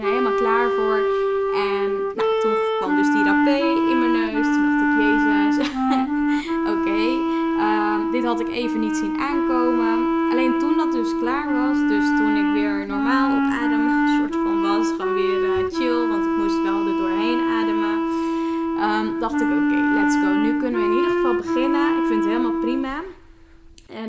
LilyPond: \new Staff \with { instrumentName = "clarinet" } { \time 4/4 \tempo 4 = 84 g'2. a'4 | d'4 e'4 d'2 | c'8 d'8 e'2. | dis'4 e'2. |
d'2 cis'4 d'4 | e'4 fis'4 e'2~ | e'2. d'4~ | d'4 f'4 e'2 | }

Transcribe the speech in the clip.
er helemaal klaar voor. En nou, toen kwam dus die rapé in mijn neus. Toen dacht ik, jezus, oké. Um, dit had ik even niet zien aankomen. Alleen toen dat dus klaar was, dus toen ik weer normaal op adem soort van was, gewoon weer uh, chill, want ik moest wel er doorheen ademen. Um, dacht ik, oké, let's go. Nu kunnen we in ieder geval beginnen. Ik vind het helemaal prima. En